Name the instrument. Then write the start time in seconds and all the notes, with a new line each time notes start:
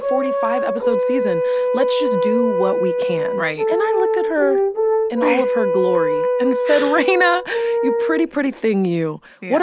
horn
0.00 C#5
0.80 B4
3.57 A4
4.37 G4
4.75 A4
5.14 B4
7.51 A#4